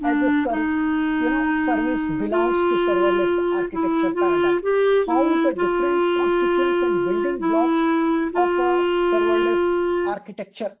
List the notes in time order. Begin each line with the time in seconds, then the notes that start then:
0.00 D4
0.49 D#4
2.30 F4
3.72 E4
4.13 F4
4.62 G4
5.06 E4
5.55 F4
7.38 E4
8.32 F4